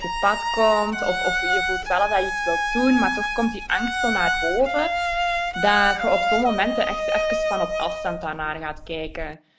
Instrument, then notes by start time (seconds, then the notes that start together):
violin
0.00 A#5
0.92 F#5
1.85 G#5
3.68 F#5
4.65 F5
5.53 F#5
5.99 F5
6.44 D#5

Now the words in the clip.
je pad komt, of, of je voelt zelf dat je iets wilt doen, maar toch komt die angst zo naar boven, dat je op zo'n momenten echt even van op afstand daarnaar gaat kijken.